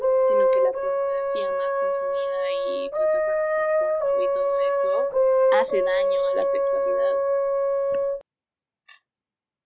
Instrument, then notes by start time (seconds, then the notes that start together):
horn
0.00 C5
0.73 C#5
2.92 D#5
4.01 C#5
5.12 C5
5.68 C#5